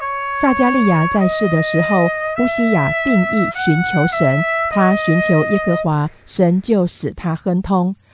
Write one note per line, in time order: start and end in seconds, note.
0.00 1.18 C#5
1.19 2.35 D#5
2.35 3.53 E5
3.54 4.12 F#5
4.12 4.71 E5
4.71 5.88 D#5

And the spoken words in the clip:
撒加利亚在世的时候，乌西亚定义寻求神，他寻求耶和华，神就使他亨通。